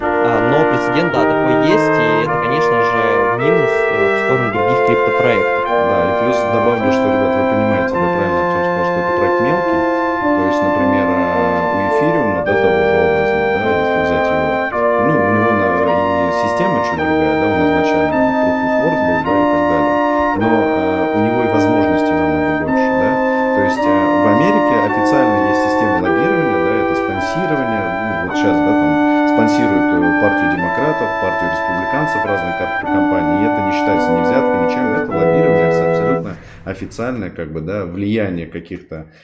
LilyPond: <<
  \new Staff \with { instrumentName = "trumpet" } { \time 4/4 \tempo 4 = 53 ais'4. c''8 d''4 e''4 | f''4 g''2 a''4~ | a''2. g''4~ | g''4 d''4 ais''4 g''4 |
a''4 ais''4 g''2 | a''4 ais''4 a''4 g''4~ | g''4 fis''4. g''8 a''4~ | a''8 g''8 fis''2 e''4 | }
  \new Staff \with { instrumentName = "horn" } { \time 4/4 f'4 g'8 a'8 ais'2 | c''4 d''4 c''2~ | c''4 d''2. | dis''4 d''2 ais'4 |
dis''4 d''4 ais'2 | c''4 d''4 c''4 b'4 | a'1~ | a'2 b'8. a'16 gis'4 | }
  \new Staff \with { instrumentName = "trombone" } { \time 4/4 d'4 dis'4 f'4 g'4 | f'2 e'4 f'4~ | f'2. ais4 | c'4 f'2 dis'4~ |
dis'4 f'4 dis'2~ | dis'4 f'4 fis'4 g'4 | e'4 d'2 e'4~ | e'4 d'2 b4 | }
  \new Staff \with { instrumentName = "tuba" } { \time 4/4 ais4 dis4 ais4 a8 g8 | a4 ais4 c'4 f4 | f'8 e'8 d'8 c'8 ais8 a8 g4 | a4 ais2 dis'8 d'8 |
c'4 d'4 dis'4 d'4 | c'4 d'4 dis'4 e'4 | cis'4 d'2 cis'4~ | cis'4 d'4 b4 e4 | }
>>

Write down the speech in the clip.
но прецедент, да, такой есть, и это, конечно же, минус э, в сторону других криптопроектов. Да, и плюс добавлю, что, ребят, вы понимаете, да, правильно Артем сказал, что это проект мелкий, то есть, например, э, у эфириума, да, того же образно, да, если взять его, ну, у него на, и система чуть другая, да, он изначально Proof of Work был, да, и так далее, но э, у него и возможностей намного больше, да, то есть э, в Америке официально есть система лоббирования, да, это спонсирование, ну, вот сейчас, да, там спонсируют э, партию демократов, партию республиканцев, разные компании, и это не считается ни взяткой, ничем, это лоббирование, это абсолютно официальное, как бы, да, влияние каких-то